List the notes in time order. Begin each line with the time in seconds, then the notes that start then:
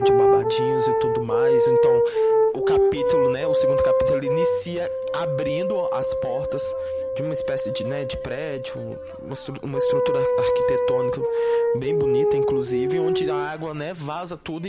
0.00 G4
0.42 A4
1.28 A#4
2.12 A4
2.54 G4
2.95 B4
3.39 C5
4.23 B4
4.65 C5
9.72 B4
11.19 A#4
11.83 G#4
12.65 F#4